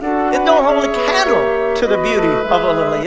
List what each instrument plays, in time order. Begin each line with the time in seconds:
0.00 bassoon D4, clarinet F#4, oboe A4, flute F#5
0.32 oboe B4
0.61 bassoon C#4, clarinet G#4, oboe C#5, flute E5
0.93 bassoon B3
1.22 bassoon A#3, clarinet G4
1.82 bassoon B3, clarinet F#4, oboe B4, flute D#5
2.15 bassoon A3
2.42 bassoon G#3, clarinet G#4, flute E5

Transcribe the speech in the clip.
it don't hold a candle to the beauty of a lily.